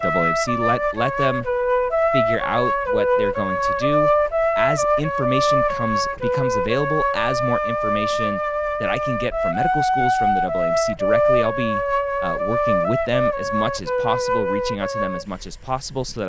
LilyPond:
\new Staff \with { instrumentName = "flute" } { \time 4/4 \tempo 4 = 126 e''4 d''4 cis''4 b'4 | e''4 cis''4 b'4 cis''4 | d''4 e''4 d''8 cis''8 d''4 | cis''4 b'4 cis''4 d''4~ |
d''2.~ d''8 e''8 | fis''2 e''4 d''4 | cis''2 d''4 e''8 d''8 | cis''4 b'2 cis''4 | }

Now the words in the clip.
AAMC. Let let them figure out what they're going to do as information comes becomes available, as more information that I can get from medical schools from the AAMC directly, I'll be uh, working with them as much as possible, reaching out to them as much as possible, so that